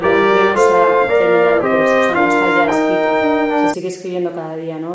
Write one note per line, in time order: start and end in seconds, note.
0.01 0.55 G3
0.01 0.53 G4
0.01 0.54 A#4
0.01 0.55 D5
0.53 1.07 A3
0.53 1.07 F4
0.53 1.08 C5
0.53 1.63 F5
1.07 1.61 A#3
1.07 1.60 A#4
1.07 1.61 D5
1.60 2.14 C4
1.60 2.12 G4
1.60 2.15 C5
1.60 2.14 D#5
2.12 2.67 D4
2.12 2.66 F4
2.12 3.74 A#4
2.12 2.67 F5
2.67 3.21 D#4
2.67 3.49 D#4
2.67 3.74 G5
3.21 3.74 D4
3.49 3.74 D4